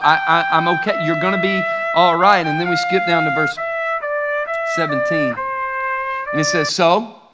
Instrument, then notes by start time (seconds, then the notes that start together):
trumpet
0.00 G5
0.86 E5
2.19 F5
2.43 G5
2.65 F5
3.56 E5
4.01 D5
4.46 E5
4.88 D5
5.36 C5
6.26 D5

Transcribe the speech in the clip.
I, I, am okay. You're going to be all right. And then we skip down to verse 17. And it says, So,